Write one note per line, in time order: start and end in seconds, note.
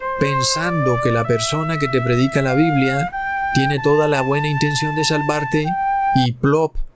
0.00 0.62 C5
0.62 1.24 D5
1.24 2.47 E5
2.47 3.10 F5
3.11 3.74 G5
3.75 5.63 A5
5.63 6.26 G5